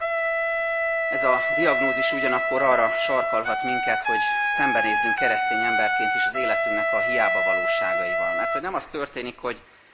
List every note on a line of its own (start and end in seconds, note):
0.00 3.44 E5
3.44 4.02 F#5
4.04 5.17 G#5
5.17 6.32 F#5
6.34 8.64 E5